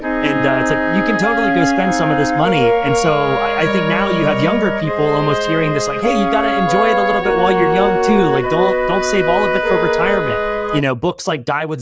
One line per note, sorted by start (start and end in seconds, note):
0.00 1.20 C4
0.00 1.20 D#4
0.00 2.42 G#4
0.00 1.21 D#5
1.20 1.80 C#4
1.20 1.81 C#4
1.20 3.61 F5
1.83 2.43 C4
1.83 2.43 D#4
2.42 3.02 A#3
2.42 4.83 A#4
2.42 4.82 C#5
3.02 3.62 G#3
3.62 4.81 G3
3.62 6.02 D#5
4.81 6.01 G#3
4.81 7.20 G#4
4.81 6.03 C5
6.02 6.63 C#4
6.02 8.42 C#5
6.02 7.20 F5
6.65 7.23 B3
7.20 8.42 A#3
7.20 9.60 F#4
7.20 8.40 F#5
8.42 9.62 B3
8.42 10.80 B4
8.42 10.80 D#5
9.62 10.22 A#3
9.62 10.80 G#4
10.23 10.80 G#3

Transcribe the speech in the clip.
And uh, it's like, you can totally go spend some of this money. And so I, I think now you have younger people almost hearing this, like, Hey, you got to enjoy it a little bit while you're young too. Like, don't, don't save all of it for retirement you know, books like Die with